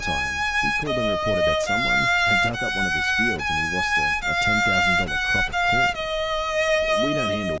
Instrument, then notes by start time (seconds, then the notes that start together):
violin
0.00 G#5
0.86 D#5
1.66 F5
2.53 F#5
3.38 G#5
4.21 F5
5.07 F#5
5.52 F5
5.94 D#5